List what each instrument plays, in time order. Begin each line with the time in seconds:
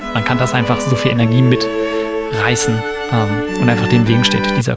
0.00 cello G#3, viola B3, violin B4 E5
0.61 violin D5
1.16 cello A3, viola E4, violin A4 C#5
2.31 viola D4, cello D4, violin F#5
3.46 cello F#3, violin A5
4.04 cello G3, violin B4 G5